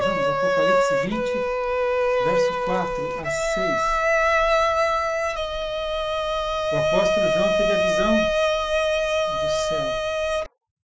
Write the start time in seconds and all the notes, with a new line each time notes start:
0.00 C#5
1.11 B4
3.23 E5
5.35 D#5